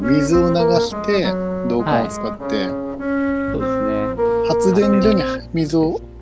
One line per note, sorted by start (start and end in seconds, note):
0.00 0.30 C#4
0.31 0.57 C4
0.57 0.87 A#3
0.90 1.20 G#3
1.23 1.77 F#3
1.77 2.36 G#3
2.38 2.97 C#3
2.98 3.57 C#4
3.58 4.16 C4
4.16 4.76 A#3
4.80 5.39 C4